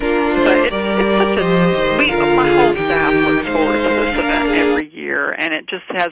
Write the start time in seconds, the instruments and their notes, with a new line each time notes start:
0.00 cello A#3, viola D4, violin F4 A#4
0.33 cello A3, violin C5
0.69 cello G3, viola G4, violin A#4 D5
1.35 cello F3, violin C5 D#5
1.74 cello D#3
2.06 cello D3, viola F4, violin A#4 F5
2.43 violin G#4
2.74 cello D#3, viola D#4, violin G4 G5
3.43 cello G#3, violin C5 F5
4.12 cello A#3, viola D4, violin A#4
4.47 violin G#4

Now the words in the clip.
but it's it's such a we my whole staff looks forward to this event every year and it just has